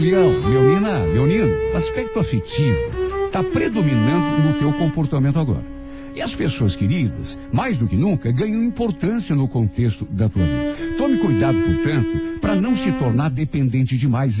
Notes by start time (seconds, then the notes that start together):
0.01 F#4
0.43 G4
0.82 A4
2.49 A#4
2.92 F#4
3.10 G4
3.33 F#4
3.51 E4
3.73 D4
4.97 C#4
10.36 D4
10.78 E4
12.42 D4
12.63 C4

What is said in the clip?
Leão, Leonina, Leonino, aspecto afetivo está predominando no teu comportamento agora. E as pessoas queridas, mais do que nunca, ganham importância no contexto da tua vida. Tome cuidado, portanto, para não se tornar dependente demais,